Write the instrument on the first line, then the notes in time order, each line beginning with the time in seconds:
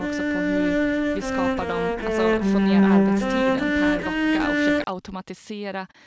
cello
0.00 D4
1.20 C4
1.57 A#3
2.01 A3
2.40 G3
3.20 C4
3.58 D4
4.01 D#4
4.41 D4